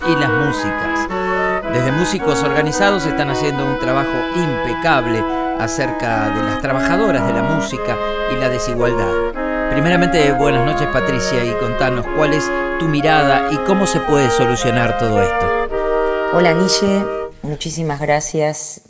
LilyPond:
<<
  \new Staff \with { instrumentName = "flute" } { \time 4/4 \tempo 4 = 111 b'2 cis''8 dis''8 e''8 gis''8 | fis''2. gis''4~ | gis''4.~ gis''16 fis''8 gis''4.~ gis''16~ | gis''16 e''2 dis''4.~ dis''16~ |
dis''16 cis''4 dis''4 f''4.~ f''16~ | f''16 dis''2 cis''4.~ cis''16 | f''4 gis''4 g''4 f''4~ | f''4 dis''2. | }
  \new Staff \with { instrumentName = "oboe" } { \time 4/4 fis'4 gis'4 a'4 b'4 | cis''4 b'2.~ | b'2.~ b'16 dis''8.~ | dis''16 gis'4 ais'4 c''4.~ c''16~ |
c''16 ais'4 gis'2 cis''8.~ | cis''4~ cis''16 c''4 gis'4.~ gis'16 | cis''4 dis''2. | d''4 ais'2. | }
  \new Staff \with { instrumentName = "clarinet" } { \time 4/4 dis'4. e'8 fis'4 e'8 dis'8 | cis'4 dis'8 e'8 fis'8 dis'8 e'4~ | e'2.~ e'16 dis'8.~ | dis'16 cis'2 gis'4.~ gis'16~ |
gis'16 f'4 dis'4 cis'8 dis'8 f'8.~ | f'16 ais'4 gis'8 fis'8 f'4.~ f'16 | gis'2 ais'4 c''4 | ais'8 gis'8 g'2. | }
  \new Staff \with { instrumentName = "bassoon" } { \time 4/4 b8 ais8 gis4 fis4 gis4 | ais4 b8 cis'8 dis'8 b8 e'4 | e4~ e16 e'4. dis'8 cis'8 c'16~ | c'16 cis'4 g4 gis4.~ gis16~ |
gis16 ais4 c'4 cis'8 c'8 ais8 gis16~ | gis16 fis4 gis4 cis4.~ cis16~ | cis16 cis'8. c'4 ais4 gis4 | ais4 dis2. | }
>>